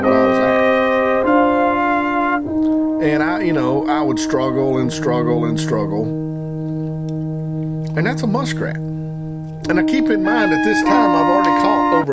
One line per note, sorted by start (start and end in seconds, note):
0.00 1.20 C4
0.00 1.23 G4
0.00 1.81 C5
0.00 1.23 D#5
1.23 2.44 D4
1.23 2.40 F4
1.23 2.41 F5
1.81 12.02 A#4
2.40 10.80 D#4
2.40 4.83 D#4
2.40 10.21 G5
4.83 9.62 D#3
9.64 10.84 D#4
10.24 10.84 G#5
10.83 12.04 D4
10.83 12.03 F4
10.83 12.04 A#5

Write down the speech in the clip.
what I was at. And I, you know, I would struggle and struggle and struggle and that's a muskrat. And I keep in mind at this time I've already caught over